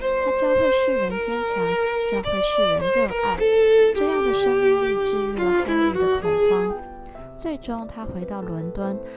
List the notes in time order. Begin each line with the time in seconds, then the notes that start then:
0.00 C5
1.10 A#4
2.24 D5
2.80 C5
3.09 A#4
3.39 A4
3.94 G4
5.37 F4
5.67 E4
5.94 F#4
6.22 G#4